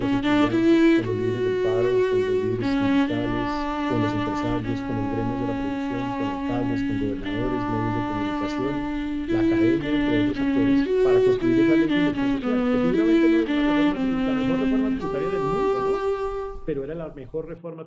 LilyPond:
\new Staff \with { instrumentName = "viola" } { \time 4/4 \tempo 4 = 116 cis'8 d'8 e'4 fis'2~ | fis'4 cis'4 d'2~ | d'4 cis'2.~ | cis'2 d'2~ |
d'2 e'4 d'4 | cis'4 fis'4 e'4 d'8 cis'8 | b4 e'4 d'4 c'4~ | c'4 g'2. | }